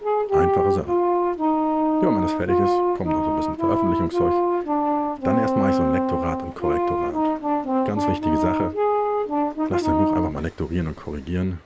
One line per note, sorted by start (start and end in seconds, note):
0.00 0.25 G#4
0.25 0.80 G4
0.83 1.35 F4
1.35 2.43 D#4
2.43 2.98 F4
3.01 3.55 D#4
3.55 4.09 E4
4.09 4.63 F4
4.63 5.17 D4
5.17 6.54 C4
6.57 7.11 F4
7.11 7.38 D#4
7.39 7.64 D4
7.64 7.91 C4
7.92 8.19 D4
8.19 8.72 D#4
8.72 9.25 G#4
9.25 9.53 D4
9.55 9.68 D#4
9.69 9.80 F4
9.80 10.35 D#4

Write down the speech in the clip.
Einfache Sache. Ja, wenn das fertig ist, kommt noch so ein bisschen Veröffentlichungszeug. Dann erst mache ich so ein Lektorat und Korrektorat. Ganz wichtige Sache. Lass dein Buch einfach mal lektorieren und korrigieren.